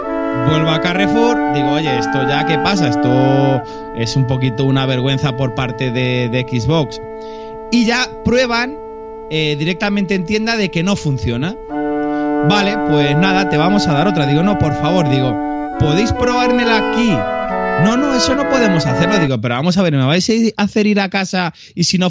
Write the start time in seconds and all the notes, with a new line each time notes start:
0.00 C#4 E4 A4 E5
0.92 D4 F#5
1.81 A3 C#4 G5
2.71 D4 F#5
3.61 A3 C#4 E5
11.68 D3 D4 F#5
14.39 D4
15.70 C#4 E4
16.14 B3 D4 B4
16.58 A3 C#4
17.05 G#3 B3 E5
17.47 F#3 A4
17.93 G#3 E4 B4
18.38 E3 D4 G#4
18.84 F#3 C#4 A4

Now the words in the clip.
vuelvo a Carrefour, digo, oye, esto ya qué pasa, esto es un poquito una vergüenza por parte de, Xbox. Y ya prueban eh, directamente en tienda de que no funciona. Vale, pues nada, te vamos a dar otra. Digo, no, por favor, digo, ¿podéis probármela aquí? No, no, eso no podemos hacerlo. Digo, pero vamos a ver, ¿me vais a hacer ir a casa y si no